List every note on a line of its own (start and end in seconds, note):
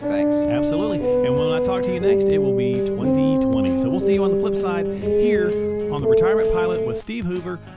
0.00 1.00 D4
1.00 2.00 B3
2.00 3.00 G3
3.02 3.99 C4
3.99 4.99 G3
5.00 6.00 G#3
6.02 7.00 A3